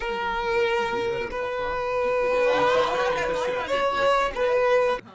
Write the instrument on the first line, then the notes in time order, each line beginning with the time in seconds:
violin
0.00 A#4
1.30 B4
3.67 C#5
4.34 B4